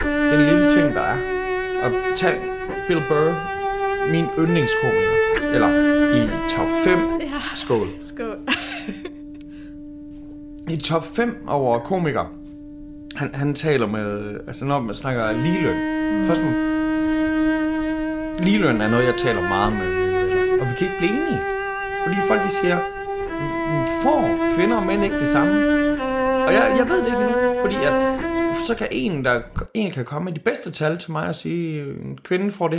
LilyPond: \new Staff \with { instrumentName = "cello" } { \time 4/4 \tempo 4 = 67 d'4 fis'2 g'4~ | g'4 a'4 d'4 e'4 | d'1~ | d'1~ |
d'4 dis'2.~ | dis'4 f'4 fis'4 g'4~ | g'2 e'2 | d'4 c'4 b4 c'8 e'8 | }